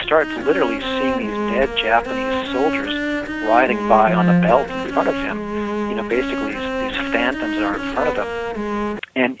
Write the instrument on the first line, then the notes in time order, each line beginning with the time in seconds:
cello
0.03 F4
0.20 D#4
0.41 C#4
0.81 C4
1.21 G#3
1.64 A#3
2.05 C4
2.46 C#4
2.84 D4
3.26 D#4
3.66 G#3
4.06 F3
4.51 A#3
4.68 C4
4.89 C#4
5.29 G#3
6.11 C#4
6.53 C4
6.94 C#4
7.32 D#4
7.76 C#4
7.96 B3
8.16 A#3
8.55 G#3